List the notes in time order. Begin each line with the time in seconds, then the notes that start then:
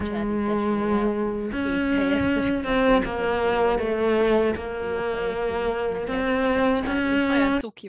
0.00 G#3
1.52 C#4
2.64 C4
3.04 A#3
3.78 A3
4.55 A#3
6.07 C4
6.86 C#4